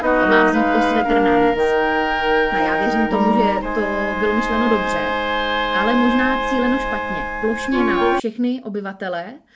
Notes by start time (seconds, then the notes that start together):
0.00 B3 D#4 F#4 D#5
0.26 A#3
0.52 G#3 B4 F5
1.04 A#3 D4 A#4
1.54 D#3 D#4 G5
2.58 D#4
3.10 G3 A#5
3.60 G#3 C5 G#5
7.71 C#4 F4 C#5
7.96 A#3 G5
8.10 C#4